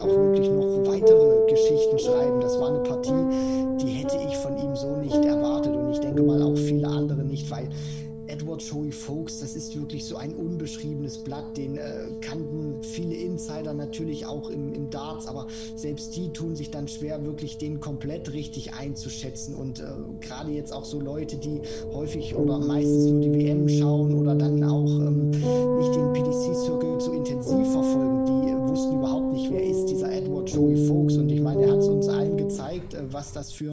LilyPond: \new Staff \with { instrumentName = "tuba" } { \time 4/4 \tempo 4 = 59 g4 a4 b4 c'4 | cis'4 d'4 d4 a4~ | a1~ | a1~ |
a1~ | a2 d2~ | d4 b2 c'4~ | c'4 fis4 d4 g4 | }